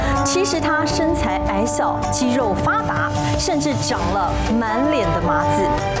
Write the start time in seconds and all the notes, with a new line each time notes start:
0.00 C#4
0.59 D4
4.65 E4
5.23 D4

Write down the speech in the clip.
其实他身材矮小，肌肉发达，甚至长了满脸的麻子。